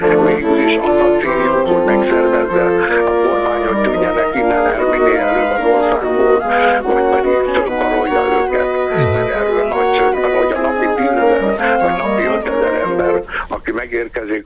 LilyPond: <<
  \new Staff \with { instrumentName = "flute" } { \time 4/4 \tempo 4 = 145 d'4 a'2 c''4 | a'4 c''2 d''4~ | d''4. dis''4 f''4 dis''8~ | dis''8 f''2 dis''4 f''8~ |
f''8 fis''4 dis''8 gis''8 fis''4.~ | fis''8 dis''2~ dis''8 e''8 fis''8~ | fis''8 dis''4 gis''4 f''4 dis''8 | f''4 dis''4 cis''8 c''4. | }
  \new Staff \with { instrumentName = "viola" } { \time 4/4 a4 e'4 f'4 g'4 | f'2 a'4 ais'4~ | ais'2. gis'8 fis'8~ | fis'8 b'4 ais'8 gis'8 fis'4 gis'8~ |
gis'8 fis'2 b'4 cis''8~ | cis''8 b'2. cis''8~ | cis''8 b'4 gis'4. ais'4 | c''8 cis''4 c''8 ais'4. a'8 | }
  \new Staff \with { instrumentName = "horn" } { \time 4/4 f4 a4 d'4 c'4~ | c'2 f'2~ | f'4 dis'4. d'4 dis'8~ | dis'4. d'4 ais4 b8~ |
b8 cis'4 b8 cis'8 dis'4 fis'8~ | fis'2~ fis'8 gis'4 fis'8~ | fis'4. e'8 dis'8 cis'4. | c'4 ais8 c'8 cis'8 dis'8 f'4 | }
  \new Staff \with { instrumentName = "bassoon" } { \time 4/4 d4 cis4 d4 e4 | f8 g8 a4 f4 ais4 | gis4 g8 f8 dis8 ais4 b8 | ais8 gis4 ais4 dis4 gis8~ |
gis8 ais4 b4 b,4 ais8~ | ais8 b4 a4 gis4 ais8~ | ais8 b4 c'4 cis'8 ais8 g8 | a8 f8 g8 a8 ais4 f4 | }
>>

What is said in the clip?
végül is az a céljuk, hogy megszervezze a kormány, hogy tűnjenek innen el minél előbb az országból, vagy pedig fölkarolja őket. Uh-huh. Mert erről nagy csönd van, hogy a napi tízezer, vagy napi ötezer ember, aki megérkezik,